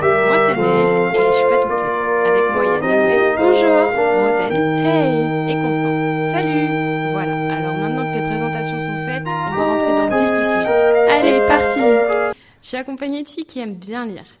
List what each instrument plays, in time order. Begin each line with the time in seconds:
0.00 tuba G3, trombone G4, horn A#4, trumpet E5
0.53 tuba F3, trombone C4, horn A4, trumpet F5
1.10 tuba A3, horn C5
1.16 trombone F4
1.69 tuba A#3, horn A#4, trumpet D5
2.52 tuba B3, horn G#4
2.80 tuba C4, trombone D#4, horn G4, trumpet D#5
3.09 tuba A#3
3.36 tuba G#3, horn C5, trumpet F5
3.91 tuba A#3, trombone D4, horn A#4
4.48 tuba D#3, trombone D#4, trumpet G5
9.25 trombone F4, trumpet A#5
9.52 tuba D#4, trombone G4, horn D#5
9.81 tuba D4
10.10 tuba C4, trombone G#4, trumpet G#5
10.64 tuba A#3, trombone A#4, trumpet G5
10.94 trumpet F5
11.20 tuba G#3, trombone C5
11.78 tuba A#3, trombone A#4, horn D5
12.08 trombone G#4